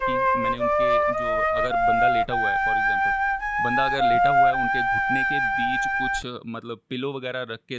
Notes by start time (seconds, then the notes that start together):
0.00 C5
0.58 D5
1.12 D#5
1.69 F5
2.30 G5
3.39 G#5
3.98 F5
4.52 G5